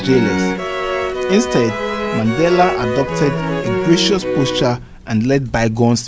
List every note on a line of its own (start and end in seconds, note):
0.00 0.56 F#3
0.00 0.56 C#4
0.00 0.58 F#5
0.07 0.56 A#4
0.56 1.12 A#3
0.56 1.67 F#4
0.56 1.12 C#5
0.56 1.13 E5
1.12 1.68 B3
1.12 2.25 B4
1.12 1.68 D#5
1.67 2.22 G#3
1.67 2.23 G#4
1.67 2.23 E5
2.22 2.77 A#3
2.22 3.06 F#4
2.22 2.80 C#5
2.22 2.49 F#5
2.49 2.77 E5
2.78 3.08 B3
2.78 3.36 B4
2.78 3.06 D#5
3.06 3.63 E3
3.06 3.34 G#4
3.06 4.20 C#5
3.36 3.61 C#4
3.36 3.49 A#4
3.49 3.63 G#4
3.61 4.14 F#3
3.61 3.89 F#4
3.61 4.19 A#4
3.92 4.18 E4
4.14 4.70 B2
4.14 4.74 D#4
4.14 4.75 B4
4.22 4.78 F#4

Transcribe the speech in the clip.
jailers. Instead, Mandela adopted a gracious posture and let bygones